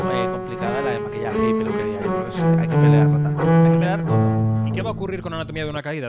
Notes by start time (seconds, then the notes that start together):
0.00 F#3
0.64 G#3
1.33 A3
1.69 G#3
2.05 F#3
2.38 E3
2.71 D3
3.42 E3
4.08 A2